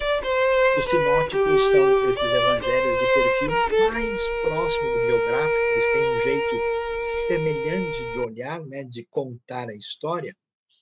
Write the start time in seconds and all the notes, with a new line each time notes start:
0.00 D5
0.23 C5
0.85 B4
1.32 G4
2.15 D5
2.62 C5
3.48 A#4
3.70 A4
3.93 A#4